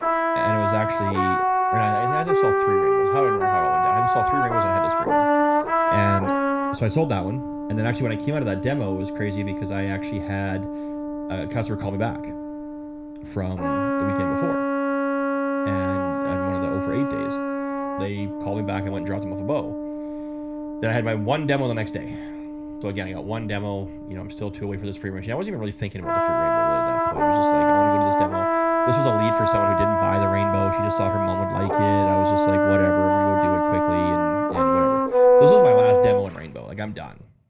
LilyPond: \new Staff \with { instrumentName = "trombone" } { \time 4/4 \tempo 4 = 53 e'4 fis'4 g'4 fis'4 | e'8 d'8 e'8 cis'8 d'2~ | d'1 | cis'1 |
d'1~ | d'2. e'4 | d'4 e'2. | d'2~ d'8 c'8 b4 | }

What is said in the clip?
And it was actually, or I, I had to sell three rainbows. How I don't remember how it all went down. I had to sell three rainbows and I had this free one. And so I sold that one. And then actually, when I came out of that demo, it was crazy because I actually had a customer call me back from the weekend before, and and one of the oh over 8 days, they called me back. I went and dropped them off a bow. Then I had my one demo the next day. So again, I got one demo. You know, I'm still two away for this free rainbow. I wasn't even really thinking about the free rainbow really at that point. I was just like, I want to go to this demo. This was a lead for someone who didn't buy the rainbow. She just thought her mom would like it. I was just like, whatever. I'm gonna go do it quickly and and whatever. So this was my last demo in rainbow. Like I'm done.